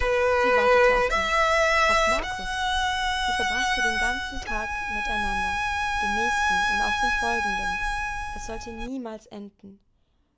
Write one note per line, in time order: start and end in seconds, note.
0.00 1.10 B4
1.10 2.21 E5
2.22 4.44 F#5
4.46 8.88 G#5